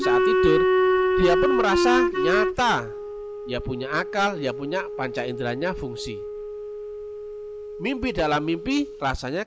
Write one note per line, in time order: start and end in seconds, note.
0.00 1.68 F#4
1.68 2.10 F4
2.11 2.50 F#4
2.50 9.05 G#4